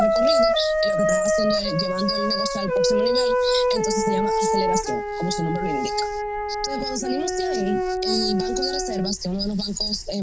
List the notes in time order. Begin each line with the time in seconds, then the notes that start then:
0.00 E5
0.53 D#5
1.62 C#5
2.68 B4
3.75 A4
4.84 G#4
6.98 F#4